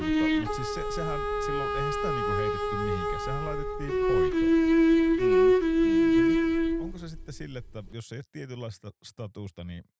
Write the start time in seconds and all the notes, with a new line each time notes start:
0.00 D#4
0.45 G#4
3.88 F#4
4.32 E4
5.18 F#4
5.61 E4